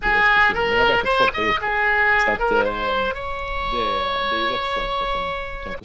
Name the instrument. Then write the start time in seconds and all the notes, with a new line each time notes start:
oboe
0.02 G#4
0.54 A#4
1.04 C5
1.33 D#5
1.61 G#4
2.39 A#4
2.64 C5
3.14 C#5